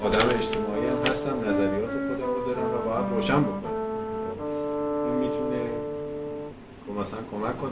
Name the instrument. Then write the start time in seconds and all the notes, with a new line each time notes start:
bassoon
0.00 A3
0.71 D3
1.44 D4
1.84 C#4
2.19 B3
2.53 A3
2.95 G3
3.62 A3
4.37 D3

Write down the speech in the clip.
آدم اجتماعی هم هستم نظریات خودم رو دارم و باید روشن بکنم. این می‌تونه خب مثلا کمک کنه.